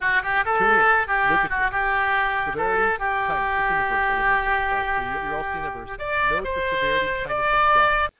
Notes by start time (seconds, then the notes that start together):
0.01 F#4
0.23 G4
0.45 A4
1.07 G4
1.49 F#4
1.71 G4
2.57 A4
2.99 G4
5.98 D5
6.43 C5
7.28 D5